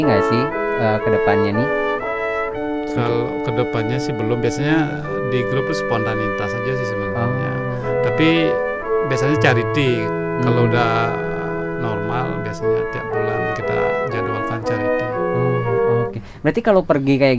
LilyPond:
<<
  \new Staff \with { instrumentName = "trumpet" } { \time 4/4 \tempo 4 = 119 a'4 b'4 cis''4 d''4 | e''4 fis''2.~ | fis''2 d''2~ | d''2.~ d''8 e''8~ |
e''8 d''4 cis''2 b'8~ | b'1~ | b'4 cis''4 dis''4 e''4 | cis''4 dis''4 cis''2 | }
  \new Staff \with { instrumentName = "horn" } { \time 4/4 e'2 a'4 gis'4 | a'1~ | a'2 b'2~ | b'1~ |
b'4. a'2 gis'8~ | gis'1~ | gis'4 a'2 gis'4 | fis'8 e'8 dis'4 gis'4 ais'4 | }
  \new Staff \with { instrumentName = "trombone" } { \time 4/4 cis'4 e'2 d'4 | e'4 d'2.~ | d'1~ | d'2.~ d'8 b8~ |
b4. e'2~ e'8~ | e'1~ | e'2 fis'4 b4 | cis'4 b2 ais4 | }
  \new Staff \with { instrumentName = "tuba" } { \time 4/4 a4 gis4 a4 b4 | cis'4 d'2.~ | d'4 d4 g2~ | g2.~ g8 gis8~ |
gis4. a4 a,4 e8~ | e1~ | e4 a4 gis8 fis8 gis4 | ais4 b4 f4 g4 | }
>>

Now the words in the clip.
nggak sih eh, ke depannya nih? Kalau ke depannya sih belum. Biasanya di grup itu spontanitas aja sih sebenarnya. Oh. Tapi biasanya charity. Kalau Hmm. udah normal biasanya tiap bulan kita jadwalkan charity. Oh, oke. Berarti kalau pergi kayak